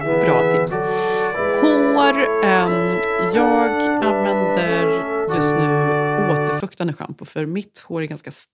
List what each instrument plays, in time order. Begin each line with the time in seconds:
0.00 tuba E3, trombone B3, horn G#4, trumpet E5
0.70 tuba F#3, trombone F#4, horn A4, trumpet D5
1.33 tuba G#3, trombone E4, horn B4
1.99 tuba A3, horn A4, trumpet C#5
2.66 tuba C#4, trumpet E5
3.33 trombone D4, tuba D4, trumpet F#5
3.99 tuba G3, horn B4, trumpet E5
4.64 tuba A3, trombone C#4, horn A4
5.28 tuba D3, trombone F#4, trumpet D5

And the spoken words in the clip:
bra tips. Hår, ehm, jag använder just nu återfuktande schampo för mitt hår är ganska